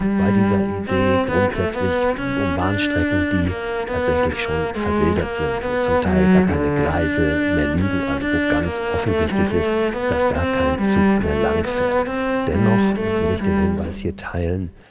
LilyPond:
\new Staff \with { instrumentName = "cello" } { \time 4/4 \tempo 4 = 139 g2 c'4 b8 a8 | b4 cis'4 d'2 | ais4 b4 ais4 gis4 | ais4 b4 fis4 d4 |
d'2 cis'4 d'4 | ais4 a8 g8 a4 b4 | c'4 g4 a4 b4 | c'4 g4 a4 g4 | }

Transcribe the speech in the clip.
bei dieser Idee grundsätzlich um Bahnstrecken, die tatsächlich schon verwildert sind, wo zum Teil gar keine Gleise mehr liegen, also wo ganz offensichtlich ist, dass da kein Zug mehr lang fährt. Dennoch will ich den Hinweis hier teilen,